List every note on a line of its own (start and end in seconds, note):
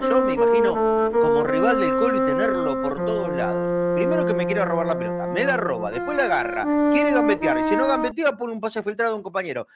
0.00 0.36 C4
0.36 0.73 A#3
0.73 1.10 A3
1.12 1.45 A#3
1.45 2.93 C4
2.96 5.90 F3
5.90 6.63 F4
6.63 7.37 D4
7.39 8.11 D#4